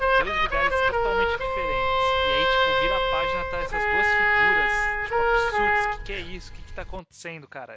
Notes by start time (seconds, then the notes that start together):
0.00 C5
0.25 D#5
0.50 C#5
0.70 C5
0.91 A#4
1.39 C5
3.71 G#4
5.10 A#4
5.52 G#4